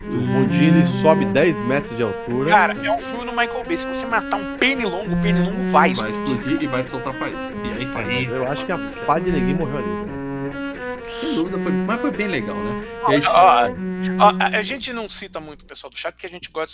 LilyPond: \new Staff \with { instrumentName = "cello" } { \time 4/4 \tempo 4 = 131 gis8 g8 f4 g4 gis4 | ais4 gis4 cis'8 c'8 ais4 | c'4 cis'4 ais4 f4 | fis4 gis4 cis'8 c'8 ais8 dis'8 |
c'8 gis8 cis'8 b8 ais8 c'8 cis'8 ais8 | fis4 gis4 cis4 cis'8 b8 | ais4 fis4 b8 ais8 gis4 | ais4 b4 fis2 | }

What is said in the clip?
O bondinho ele sobe 10 metros de altura. Cara, é um filme do Michael Bay. Se você matar um pernilongo, o pernilongo vai Vai explodir e vai soltar faísca. E aí É, faísca. mas eu acho que a é pá de neguinho morreu ali, velho. Sem dúvida, foi, mas foi bem legal, né? E aí, Ó, ó, a, a gente não cita muito o pessoal do chat porque a gente gosta de